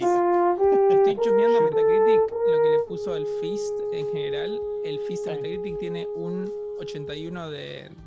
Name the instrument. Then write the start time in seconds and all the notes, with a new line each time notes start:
horn
0.01 F4
0.57 G4
1.17 A#4
1.72 A4
2.31 A#4
2.87 G#4